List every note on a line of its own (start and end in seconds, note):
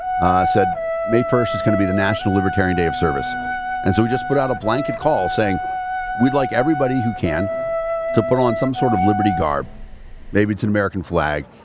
0.00 0.74 F#5
0.74 2.18 E5
2.18 4.59 F#5
4.62 4.99 E5
4.99 7.21 F#5
7.22 8.70 E5
8.72 9.46 F#5